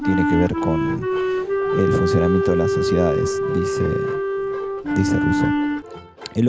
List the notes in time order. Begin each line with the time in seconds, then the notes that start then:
0.00 D4
0.50 E4
0.98 F#4
1.46 G4
4.84 D4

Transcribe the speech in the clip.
tiene que ver con el funcionamiento de las sociedades, dice, dice. El